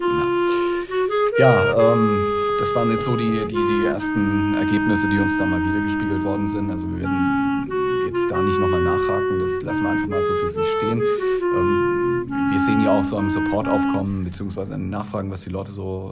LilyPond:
\new Staff \with { instrumentName = "clarinet" } { \time 4/4 \tempo 4 = 137 f'2 fis'8 gis'8 ais'4 | gis'1 | f'4 dis'2.~ | dis'1 |
cis'4. fis'4 f'8 fis'4~ | fis'2 dis'4 gis'4 | a'4 gis'8 fis'8 f'2 | cis'2 dis'4 cis'4 | }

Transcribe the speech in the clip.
Ja. Ja, ähm, das waren jetzt so die, die, die ersten Ergebnisse, die uns da mal wiedergespiegelt worden sind. Also wir werden jetzt da nicht nochmal nachhaken, das lassen wir einfach mal so für sich stehen. Ähm, wir sehen ja auch so am Supportaufkommen, beziehungsweise an Nachfragen, was die Leute so